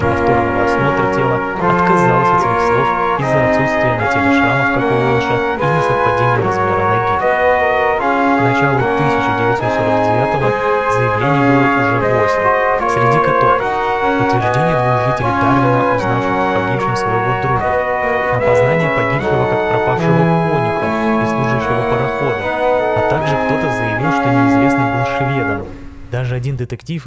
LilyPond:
<<
  \new Staff \with { instrumentName = "trumpet" } { \time 4/4 \tempo 4 = 75 ais'2 c''4 cis''4 | dis''4 f''4 fis''4 gis''4 | cis''4 dis''4 f''4 fis''4 | gis''2 f''4 dis''4 |
cis''4 fis''4 gis''2 | fis''4 cis''4 dis''4 e''4 | fis''4 gis''2 fis''4~ | fis''4 gis''4 f''2 | }
  \new Staff \with { instrumentName = "flute" } { \time 4/4 f'4 ais'4 a'4 ais'4 | gis'2 ais'4 b'4 | ais'4 b'8 ais'8 gis'4 ais'4 | gis'4 c''4 cis''4 c''4 |
cis''8 c''8 ais'4 dis''4 cis''8 b'8 | ais'2 b'2 | a'4 gis'4 cis''2 | b'8 a'8 gis'2. | }
  \new Staff \with { instrumentName = "trombone" } { \time 4/4 cis'2 f'2 | dis'4 cis'2 f'4 | fis'2 f'8 gis'8 cis'4 | dis'4 gis'2~ gis'8 fis'8 |
f'4 fis'2 f'4 | cis'4 fis'2 b8 cis'8 | dis'4 e'2. | dis'2 cis'2 | }
  \new Staff \with { instrumentName = "double bass" } { \time 4/4 ais4 fis4 f4 ais4 | c'4 cis'4 ais4 gis4 | fis4 b4 cis'4 ais4 | c'4 gis4 cis'4 gis4 |
ais4 dis'8 cis'8 b4 cis'4 | fis2 b8 ais16 b16 gis4 | fis4 e4 a4 ais4 | b4 c'4 cis'2 | }
>>